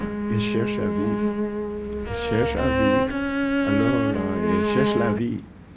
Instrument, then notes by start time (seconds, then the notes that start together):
cello
0.00 G#3
2.05 A#3
2.57 C4
3.10 C#4
4.14 G#3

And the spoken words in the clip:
ils cherchent à vivre. Ils cherchent à vivre alors, euh, il cherche la vie.